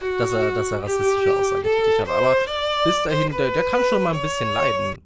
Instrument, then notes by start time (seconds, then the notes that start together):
violin
0.01 F#4
0.86 G4
1.63 A4
2.06 C5
2.47 D5
3.09 C5
3.31 B4
4.12 C#5